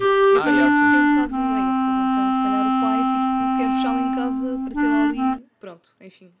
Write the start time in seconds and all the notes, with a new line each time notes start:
0.00 G4
0.42 D4
1.29 C4
4.72 D4
5.13 C4